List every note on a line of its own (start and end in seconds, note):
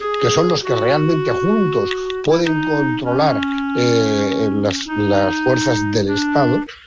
0.00 0.61 G#4
0.61 2.27 F#4
2.27 2.42 E4
2.42 3.01 D#4
3.01 4.83 C#4
4.85 6.05 D#4
6.05 6.65 D4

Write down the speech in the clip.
que son los que realmente juntos pueden controlar eh, las, las fuerzas del Estado,